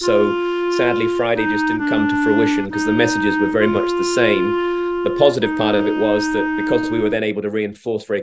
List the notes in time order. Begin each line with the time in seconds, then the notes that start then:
0.01 F4
1.34 D#4
1.78 D4
2.69 D#4
3.57 F4
5.39 D#4